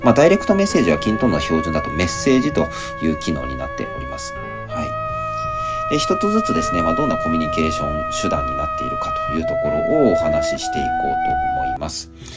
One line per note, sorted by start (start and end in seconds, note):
0.01 4.68 C#5
4.68 9.39 D#5
9.40 10.58 E5
10.59 11.76 F#5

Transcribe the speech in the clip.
まあ、ダイレクトメッセージは均等の標準だとメッセージという機能になっております。はい。で、一つずつですね、まあ、どんなコミュニケーション手段になっているかというところをお話ししていこうと思います。